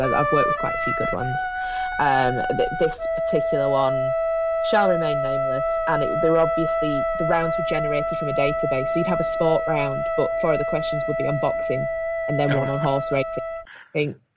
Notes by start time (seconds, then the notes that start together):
0.01 D5
0.56 E5
1.17 F#5
2.97 E5